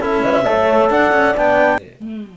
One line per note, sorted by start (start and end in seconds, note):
0.00 0.45 C#4
0.00 0.44 E4
0.00 0.22 A4
0.00 0.90 E5
0.22 0.45 B4
0.44 0.90 A3
0.44 1.34 A4
0.44 0.91 C#5
0.90 1.12 D4
0.90 1.78 D5
0.90 1.35 F#5
1.12 1.34 C#4
1.36 1.78 B3
1.36 1.78 D4
1.36 1.78 G5